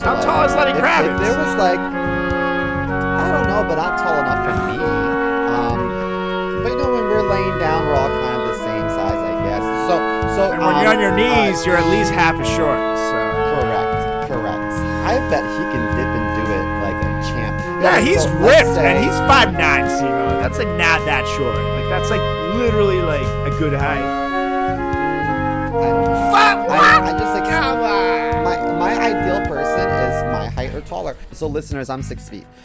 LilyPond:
<<
  \new Staff \with { instrumentName = "flute" } { \time 4/4 \tempo 4 = 63 fis'4 ais'4 cis''4 ais'4 | gis'8 fis'8 cis''2 dis''4~ | dis''4 e''4 fis''2 | gis''4 e''4 fis''4 gis''4~ |
gis''2.~ gis''8 fis''8~ | fis''8 f''4 dis''2~ dis''8~ | dis''4 f''8 fis''8 gis''4 f''4 | fis''4 f''2 dis''4 | }
  \new Staff \with { instrumentName = "oboe" } { \time 4/4 cis'4 fis'4 gis'4 fis'4 | f'4 fis'4 ais'4 b'4~ | b'2 cis''4 b'8 a'8 | gis'4 cis''2 c''4~ |
c''2.~ c''8 ais'8~ | ais'8 gis'8 ais'8 c''2~ c''8~ | c''4 cis''4 gis'4 ais'4~ | ais'2~ ais'8 gis'8 g'4 | }
  \new Staff \with { instrumentName = "clarinet" } { \time 4/4 ais4 cis'2. | b4 cis'4 fis'2~ | fis'4 e'2 dis'4 | e'2 a'4 dis'4~ |
dis'2~ dis'8 f'8 dis'8 cis'8 | dis'8 f'8 g'8 gis'2~ gis'8~ | gis'4. fis'8 f'8 dis'8 cis'4 | dis'2 d'4 ais4 | }
  \new Staff \with { instrumentName = "bassoon" } { \time 4/4 fis,4 fis4 f4 fis4 | gis4 ais4 fis4 b4 | a4 gis4 a4 b4 | e4 a2 gis4~ |
gis2~ gis8 f4 ais8 | c'8 cis'4 gis2~ gis8~ | gis4 cis'4. c'8 ais8 gis8 | fis8 gis8 ais4 ais,4 dis4 | }
>>